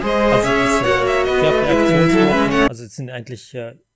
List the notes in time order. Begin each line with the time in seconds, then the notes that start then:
0.00 G#3 G#4 C5 D#5
0.42 C#4 C#5 E5
0.83 A#3 F#4 F#5
1.06 E5
1.24 B3 B4 D#5
1.47 A3
1.68 G#3 E4 E5
1.89 E3
2.12 F#3 A4
2.27 G#3 C#4 B4
2.50 A3 C#5 F#5